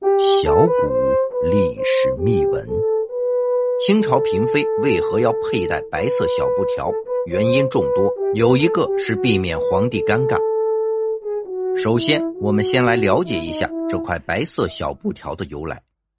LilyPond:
\new Staff \with { instrumentName = "horn" } { \time 4/4 \tempo 4 = 136 g'4 a'8 b'8 c''4 b'4 | c''4 g'4 a'4 b'4~ | b'4 a'2.~ | a'4. b'2 a'8 |
b'8 c''4 b'4 g'8 b'8 a'8 | g'8 fis'4 b'4 a'4.~ | a'4. gis'8 fis'4 e'4 | fis'2 e'8 dis'8 e'4 | }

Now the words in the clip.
《小谷历史秘闻》。清朝嫔妃为何要佩戴白色小布条？原因众多，有一个是避免皇帝尴尬。首先，我们先来了解一下这块白色小布条的由来。